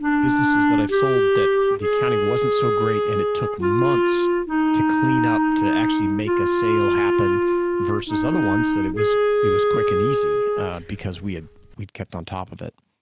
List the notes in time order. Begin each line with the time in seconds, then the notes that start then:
0.00 D4
0.89 G4
1.79 G#4
3.59 F4
4.46 D#4
6.24 F4
8.07 D#4
8.93 G#4